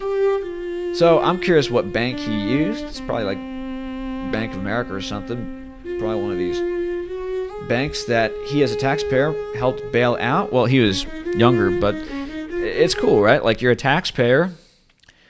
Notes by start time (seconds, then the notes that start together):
0.00 G4
0.42 F4
2.09 D4
2.93 C4
5.84 F4
7.07 F#4
7.48 G#4
10.84 C#4
11.06 D#4
11.24 F4
11.85 D#4
12.08 C#4
12.28 D#4
12.49 F4
12.72 F#4
12.92 G#4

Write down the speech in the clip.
So I'm curious what bank he used. It's probably like Bank of America or something, probably one of these banks that he as a taxpayer helped bail out. Well, he was younger, but it's cool, right? Like you're a taxpayer,